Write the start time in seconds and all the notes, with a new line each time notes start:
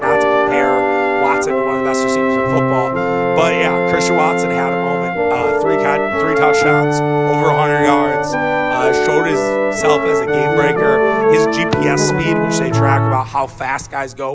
0.00 A#3 D4 G4 D5
0.50 B3 F5
1.47 C4 E5
2.45 C3
2.91 F3 A4 F5
5.15 A#3 D4 A#4
5.39 A3
5.62 G3 E5
6.10 A3 C#4 A4
6.34 F5
6.60 D3 D4
6.82 F#5
7.82 D4
8.06 C#4
8.29 B3 B4 G5
8.78 A3 F#4 F#5
9.26 G3 E5
9.32 B4
9.74 A3 C#4 A4
10.26 D3 D4 F#5
10.48 E3
10.75 F#3 A3 D5
10.99 G3
11.21 A3 E4 C#5
11.46 D5
11.72 D3 F#4 B4
11.96 G#3
12.09 F#3
12.21 E3 G#3 E4
12.70 A2 C#4 A4